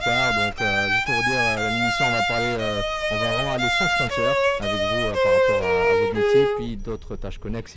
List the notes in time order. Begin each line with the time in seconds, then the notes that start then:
0.00 F5
0.57 G5
1.06 G#5
1.56 F5
2.58 D#5
3.58 F5
4.09 C#5
4.62 D#5
5.13 C5
5.61 A#4
6.15 G#4